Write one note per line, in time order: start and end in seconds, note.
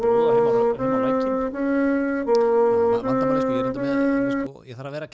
0.00 0.74 A#3
0.77 1.51 C4
1.52 2.26 C#4
2.26 3.00 A#3
3.01 3.74 C4
3.74 4.46 C#4